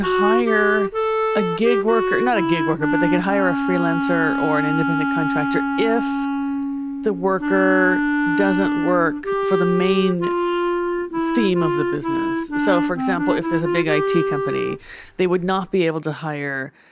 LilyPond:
\new Staff \with { instrumentName = "clarinet" } { \time 4/4 \tempo 4 = 130 fis'4 g'4 a'4. g'8 | fis'4 e'4 d'4 cis'4~ | cis'1~ | cis'1 |
d'1 | g'2 f'2 | e'4 f'4 e'4 d'4 | c'8 d'8 e'8 f'8 g'2 | }